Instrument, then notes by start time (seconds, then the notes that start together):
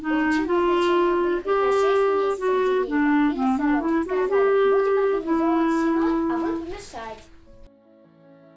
clarinet
0.00 D#4
0.45 F4
1.44 G4
2.37 F#4
2.87 D4
3.34 C4
3.57 D4
3.80 E4
4.05 F#4
4.28 G4
5.23 E4